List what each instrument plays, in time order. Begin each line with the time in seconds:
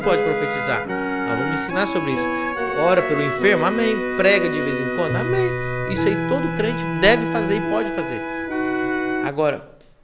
0.00 tuba G#3, clarinet G#4, trumpet B4 F5
0.85 tuba F#3, clarinet C#4, trumpet A#4 F#5
1.68 tuba C#4, clarinet E4, trumpet C#5 G#5
2.13 tuba B3
2.55 tuba A#3, clarinet F#4, trumpet F#5
2.97 trumpet E5
3.38 tuba B3, trumpet B4 D#5
5.08 tuba B2
5.93 tuba E3, clarinet E4, trumpet G#5
7.62 tuba E4
8.46 tuba D#4, clarinet F#4, trumpet F#5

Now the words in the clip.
pode profetizar. Nós vamos ensinar sobre isso. Ora pelo enfermo, amém. Prega de vez em quando, amém. Isso aí todo crente deve fazer e pode fazer. Agora,